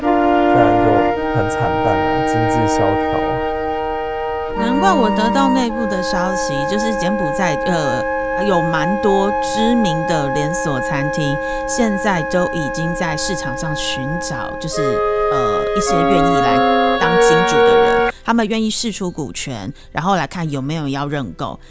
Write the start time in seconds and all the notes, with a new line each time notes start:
0.00 D4 F4 A#4 F5
1.13 D#4 G5
4.54 G3 A#5
5.65 G#3 C5 G#5
14.71 G#4 D#5
15.85 C#4 C#5 F5
16.44 C4
16.97 A#3 A#4 F#5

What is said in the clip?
现在就很惨淡了，经济萧条。难怪我得到内部的消息，就是柬埔寨呃有蛮多知名的连锁餐厅，现在都已经在市场上寻找，就是呃一些愿意来当金主的人，他们愿意释出股权，然后来看有没有要认购。